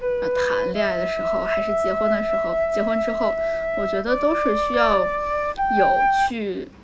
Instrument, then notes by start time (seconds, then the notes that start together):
flute
0.00 B4
0.73 E5
4.06 D5
5.56 G5